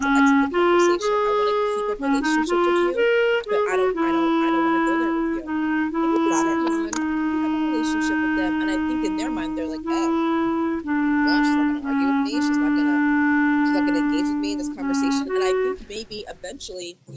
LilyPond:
\new Staff \with { instrumentName = "clarinet" } { \time 4/4 \tempo 4 = 122 cis'4 f'4 gis'2 | cis'8 dis'8 f'4 ais'4 gis'8 fis'8 | e'2. dis'4 | e'2 dis'2~ |
dis'1 | e'2 d'2 | cis'4 d'2.~ | d'2 cis'4 fis'4 | }